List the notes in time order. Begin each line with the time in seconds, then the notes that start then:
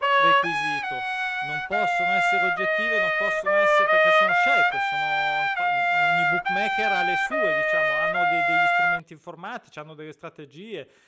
0.01 C#5
0.43 G#5
0.83 F#5
1.71 F5
2.56 D#5
3.45 D5
3.87 D#5
4.28 F5
4.71 G5
5.56 F5
6.44 G5
7.31 D#5
8.13 F5